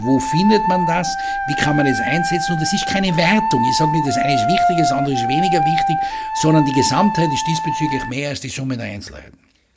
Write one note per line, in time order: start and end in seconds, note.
0.00 1.01 A5
1.01 3.05 G5
3.06 4.05 A5
4.05 5.07 F5
5.08 6.09 G5
6.09 8.10 A5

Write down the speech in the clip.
Wo findet man das? Wie kann man es einsetzen? Und es ist keine Wertung. Ich sage nicht, das eine ist wichtig, das andere ist weniger wichtig, sondern die Gesamtheit ist diesbezüglich mehr als die Summe der Einzelheiten.